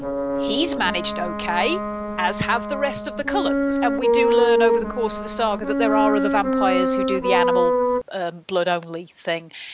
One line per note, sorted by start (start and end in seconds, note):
0.00 0.80 C#3
0.83 3.23 G#3
3.23 4.01 C#4
4.01 4.81 A#3
4.81 5.61 G#3
5.61 6.41 C#4
6.41 7.20 C4
7.20 8.00 B3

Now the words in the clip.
he's managed okay as have the rest of the Cullens. And we do learn over the course of the saga that there are other vampires who do the animal um, blood only thing.